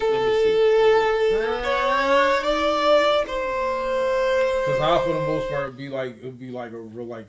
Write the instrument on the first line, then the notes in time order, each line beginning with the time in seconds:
violin
0.00 A4
1.63 C#5
2.43 D5
3.27 C5